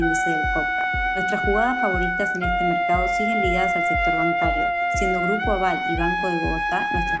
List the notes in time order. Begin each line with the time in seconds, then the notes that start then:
0.00 F#5
2.41 F5
5.38 F#5
5.98 G#5